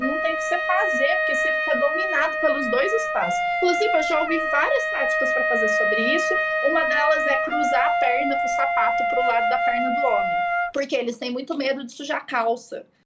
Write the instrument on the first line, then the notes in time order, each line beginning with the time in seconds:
trumpet
0.00 D#5
3.20 F5
4.27 D#5
7.50 F5